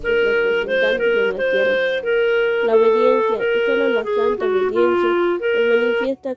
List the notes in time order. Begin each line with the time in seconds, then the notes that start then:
0.03 A#4
0.67 C5
0.99 A#4
1.37 C5
2.03 A#4
2.70 A4
3.37 A#4
4.03 G#4
4.37 F#4
4.73 F4
5.39 A#4